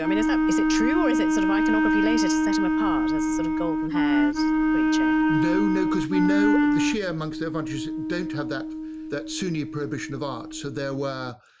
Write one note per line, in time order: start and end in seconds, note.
0.00 3.90 D#4
3.90 4.32 D4
4.32 6.06 D#4
6.09 6.96 D4
6.96 11.30 D#4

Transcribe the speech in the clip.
I mean, is that is it true or is it sort of iconography later to set him apart as a sort of golden haired creature? No, no, because we know the Shia, amongst their advantages, don't have that that Sunni prohibition of art. So there were